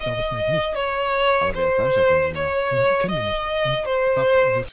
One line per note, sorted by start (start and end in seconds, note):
0.00 0.74 D#5
0.74 1.52 C#5
1.54 2.32 C5
2.34 3.08 C#5
3.08 3.85 D#5
3.85 4.63 C5